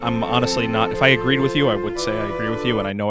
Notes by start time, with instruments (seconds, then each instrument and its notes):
0.00 bassoon F3, viola C4 A4, flute A4
0.94 viola F4, flute C5
1.94 bassoon E3, viola B4, flute D5
2.43 bassoon D3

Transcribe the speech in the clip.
I'm honestly not. If I agreed with you, I would say I agree with you, and I know